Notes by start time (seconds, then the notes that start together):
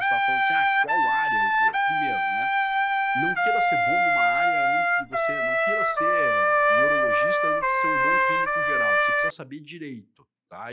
0.00 G5
0.88 A5
1.73 G5
3.36 F5
5.12 E5
5.95 D5
7.62 C5
8.45 D5